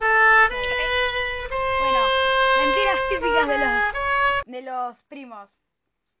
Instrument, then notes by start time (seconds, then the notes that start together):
oboe
0.00 A4
0.49 B4
1.50 C5
3.21 A#4
3.46 G#4
3.93 C#5